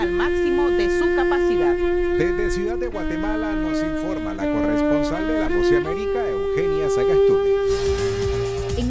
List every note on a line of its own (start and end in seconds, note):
0.00 2.91 F4
2.92 4.39 D#4
4.40 5.13 D4
5.13 5.49 D#4
5.49 5.84 F4
5.84 8.77 G4